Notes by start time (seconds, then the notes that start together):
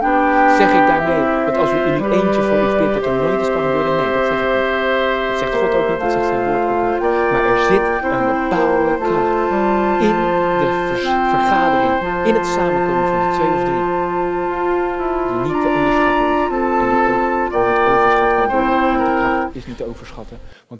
0.00 B3 D4 G4 G5
0.99 C4 E4 E5
1.51 F4 C5
1.98 G3 G4 B4 D5
3.01 C4 C5 E5
5.51 A#3
5.97 A3 F4 F5
6.98 A#3 D5 G5
8.00 C4 E4 C5
8.54 A#3
8.98 A3 F4 A5
9.49 G3
9.98 F3
11.00 C4 G5
11.50 E4
12.00 F3 F4 A5
14.48 F4
14.98 E4
15.48 D4 D5 A#5
16.49 C4 A4 A5
17.50 A#3 D5 G5
18.48 C4 E4 C5
18.98 A#4